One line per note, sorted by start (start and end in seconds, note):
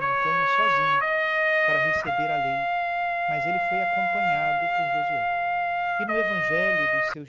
0.00 1.00 C#5
1.00 2.02 D#5
2.06 6.07 F5
6.07 7.09 D#5